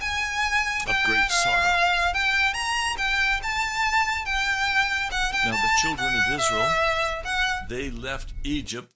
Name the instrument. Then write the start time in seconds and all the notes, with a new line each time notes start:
violin
0.00 G#5
0.86 G5
1.29 F5
2.13 G5
2.53 A#5
2.97 G5
3.42 A5
4.25 G5
5.11 F#5
5.32 G5
5.51 A5
5.97 F#5
6.37 E5
7.24 F#5